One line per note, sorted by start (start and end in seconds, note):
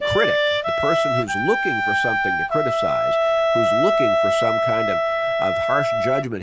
0.00 0.63 D5
0.63 1.25 E5
1.26 2.49 G5
2.49 6.24 E5